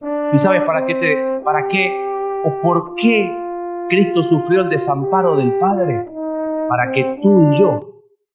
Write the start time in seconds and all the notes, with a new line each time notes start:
0.01 D4
0.71 C4
1.41 G4
2.85 F4
4.99 G4
5.69 F4
6.06 D#4
6.81 C4
7.16 D4